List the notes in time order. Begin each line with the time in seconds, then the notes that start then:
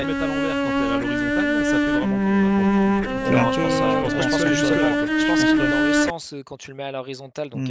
0.00 C#4
1.03 D4
2.02 G3
3.04 C4
4.05 D4
5.07 D#4
5.57 D4